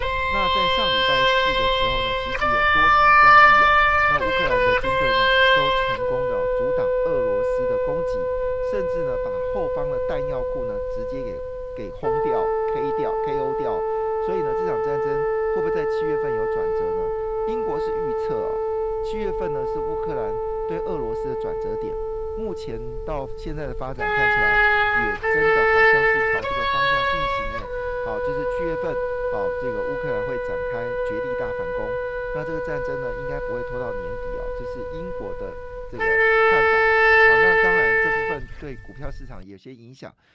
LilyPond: \new Staff \with { instrumentName = "oboe" } { \time 4/4 \tempo 4 = 50 c''2 d''4. c''16 b'16 | c''4 b'2.~ | b'2 a'2~ | a'1~ |
a'1 | gis'4 a'4 cis''4 b'4~ | b'1~ | b'2 a'2 | }